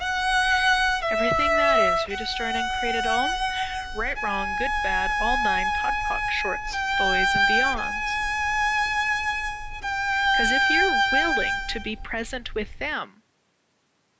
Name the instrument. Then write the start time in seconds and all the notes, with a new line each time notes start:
violin
0.00 F#5
1.02 E5
2.10 F#5
4.15 G#5
6.72 G5
7.77 G#5
9.81 G5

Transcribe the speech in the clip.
Everything that is, we destroy and uncreate it all. Right, wrong, good, bad, all nine, podpoc, shorts, boys, and beyonds. Because if you're willing to be present with them,